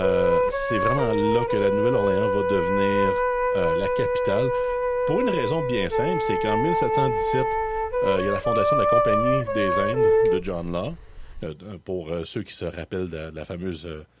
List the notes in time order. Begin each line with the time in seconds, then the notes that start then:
0.00 B4
0.51 C#5
0.98 A#4
1.47 B4
5.90 A4
7.91 B4
8.16 C#5
8.43 D5
9.45 C#5
9.93 A4